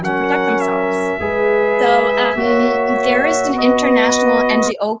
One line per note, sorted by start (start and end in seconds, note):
0.00 1.18 F#3
0.00 1.20 C#4
0.00 1.20 A#4
0.00 0.60 F#5
0.60 3.54 E5
1.19 2.37 G#3
1.19 2.36 G#4
1.19 2.38 B4
2.36 3.54 A#3
2.36 4.71 F#4
2.36 3.54 C#5
3.54 4.71 B3
3.54 4.71 B4
3.54 4.71 D#5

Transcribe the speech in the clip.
to protect themselves? So um, there is an international ngo